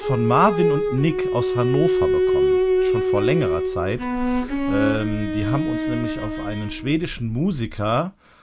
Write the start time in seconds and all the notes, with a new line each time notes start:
0.00 G#4
0.97 F#4
3.98 B3
4.49 C#4
4.98 D#4